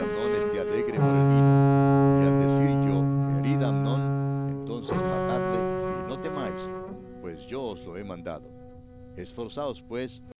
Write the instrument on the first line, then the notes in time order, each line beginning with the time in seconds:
double bass
0.00 G#3
0.97 C#3
4.92 F#3
6.88 B3